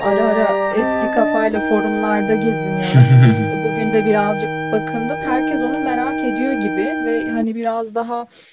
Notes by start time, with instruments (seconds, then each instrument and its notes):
0.00 tuba G3, trombone G4, horn D5, trumpet A#5
0.76 tuba C4, horn D#5, trumpet A5
1.11 tuba D4, trombone D#4
1.50 tuba D#4, horn A#4, trumpet G5
2.24 tuba D#3
5.22 tuba D#4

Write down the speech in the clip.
Ara ara eski kafayla forumlarda geziniyorum. Bugün de birazcık bakındım. Herkes onu merak ediyor gibi ve hani biraz daha